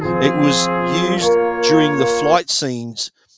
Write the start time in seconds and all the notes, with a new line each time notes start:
0.00 F3 C4 F4 G#4
1.19 A#3 C#5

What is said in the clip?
it was used during the flight scenes